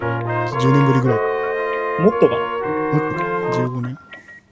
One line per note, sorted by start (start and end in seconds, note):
0.00 0.50 A#2
0.00 0.23 C#4
0.00 0.52 F4
0.00 0.24 A#4
0.26 0.52 D#4
0.26 0.51 C5
0.50 1.03 A#3
0.50 1.04 F4
0.50 1.02 A#4
0.50 1.04 C#5
1.02 2.09 A3
1.02 1.56 F#4
1.02 2.07 C5
1.02 2.10 D#5
1.57 2.60 F4
2.09 2.62 A#3
2.09 3.16 A#4
2.09 2.62 C#5
2.60 3.13 D#3
2.60 3.12 F#4
2.60 3.67 C5
3.13 3.66 F3
3.13 3.41 F4
3.13 3.67 A4
3.43 3.67 D#4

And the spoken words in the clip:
10年ぶりぐらい。もっとかな。もっ とか、15年。